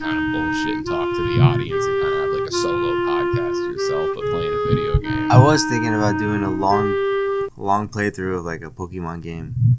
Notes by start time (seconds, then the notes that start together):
0.00 D#4
0.83 F4
1.68 G4
2.49 F4
3.74 G4
4.17 G#4
5.00 D#4
6.67 G4